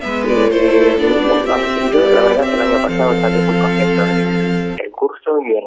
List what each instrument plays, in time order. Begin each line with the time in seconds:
0.00 cello G#3, viola B3, violin B4 E5
0.28 violin D5
0.50 cello A3, viola E4, violin A4 C5
0.97 cello B3, viola D4, violin D5
1.22 violin G4
1.44 viola C4, cello C4, violin E5
1.91 viola G3, cello B3, violin D5
2.38 viola C4, cello C4, violin E5
2.87 cello F3, violin A4 F5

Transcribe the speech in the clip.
eh, vamos, yo la verdad que el año pasado salí muy contento del, curso y en